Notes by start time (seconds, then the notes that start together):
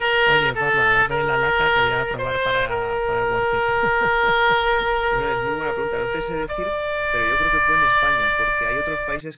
0.00 A#4
0.55 A4
1.09 A#4
2.17 C5
2.69 A#4
6.48 D5